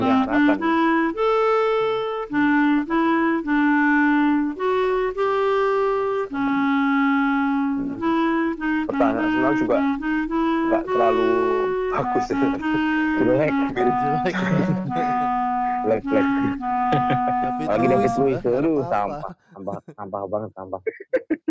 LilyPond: \new Staff \with { instrumentName = "clarinet" } { \time 4/4 \tempo 4 = 105 c'8 d'8 e'4 a'2 | d'4 e'4 d'2 | fis'4 g'2 cis'4~ | cis'2 e'4 dis'8 cis'8 |
dis'4 cis'8 dis'8 e'4 fis'4~ | fis'4 b8 cis'8 dis'4. cis'8 | b4 fis4 b2 | cis'4 b2 ais4 | }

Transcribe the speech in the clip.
punya harapan ya. Hmm, bener sepakat sih gue itu kalau counter attack sih masih masih serem lah Hmm. Pertahanan Arsenal juga nggak terlalu bagus ya. jelek, Mirip jelek jelek, jelek. David Lagi David Luiz aduh sampah, sampah, sampah banget sampah.